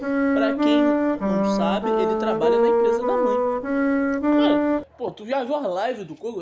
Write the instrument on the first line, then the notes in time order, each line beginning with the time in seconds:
bassoon
0.00 C#4
0.56 D4
1.19 G3
1.81 A3
2.39 A#3
2.99 B3
3.62 C#4
4.21 D4